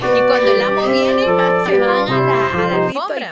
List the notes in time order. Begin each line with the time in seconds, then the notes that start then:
0.00 B3 F#4 B4 D5
0.42 G3 G4
0.82 C4 C5 E5
1.07 D5
1.25 F3 A4
1.66 G3 G4 B4
1.86 F4
2.07 C3 E4 G4 C5
2.51 F3 F4 A4
2.71 D#4 G4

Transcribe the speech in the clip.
Y cuando el amo viene, se van a la, a la alfombra.